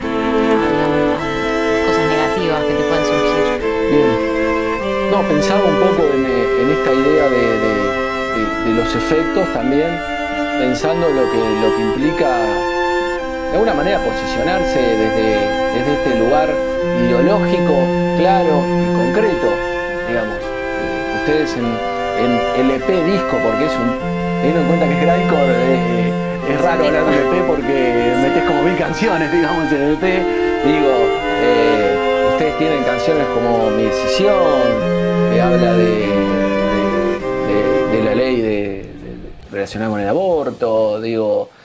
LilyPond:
<<
  \new Staff \with { instrumentName = "violin" } { \time 4/4 \tempo 4 = 50 a'4 e''4 d''4 c''4 | d''4 e''2. | f''4 ais''4 a''4 g''4~ | g''2 a''2~ |
a''4 g''4 f''4 e''4 | f''2 e''4 f''4 | g''4 f''2. | dis''8 d''8 dis''4 d''4 c''4 | }
  \new Staff \with { instrumentName = "violin" } { \time 4/4 e'4 a'4. gis'8 a'8 c''8~ | c''8 b'8 c''2 a'4~ | a'4 g'4 c''2~ | c''1~ |
c''2 d''4 c''4~ | c''2. ais'4~ | ais'4 a'4 b'8 c''8 d''4 | c''2 b'4 g'4 | }
  \new Staff \with { instrumentName = "viola" } { \time 4/4 c'8 d'8 e'4 d'4 e'4 | g'2. e'4 | d'4 g'4 f'4 e'4~ | e'2 f'2~ |
f'4 g'2. | a'2 g'4 f'4 | dis'4 f'8 g'8 gis'4 g'4~ | g'4 gis'8 f'8 d'8 dis'16 f'16 dis'4 | }
  \new Staff \with { instrumentName = "cello" } { \time 4/4 a8 b8 c'4 b4 a4 | g4 c'2 cis'4 | d'4 e'4 f'4 c'4~ | c'2 f2 |
f'4 e'4 b4 c'4 | f2 c'4 d'4 | dis'2 d'8 c'8 b4 | c'4 f4 g4 c4 | }
>>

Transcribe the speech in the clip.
a, digamos, a las cosas negativas que te pueden surgir. Bien. No, pensaba un poco en, eh, esta idea de, de los efectos también pensando lo que, lo que implica de alguna manera posicionarse desde, desde este lugar ideológico, claro y concreto, digamos. Eh, ustedes en, en el EP disco, porque es un. Teniendo en cuenta que es Grindcore, eh, eh, es raro hablar de un EP porque metes como mil canciones, digamos, en el EP. Digo, ustedes tienen canciones como Mi Decisión, que habla de, de, la ley de relacionada con el aborto, digo,